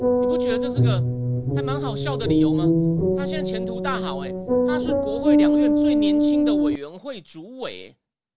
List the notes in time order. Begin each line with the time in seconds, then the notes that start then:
0.00 B3
0.76 B2
1.47 C#3
2.25 D#3
2.60 E3
2.99 F#3
4.47 B3
4.87 C#4
5.22 D4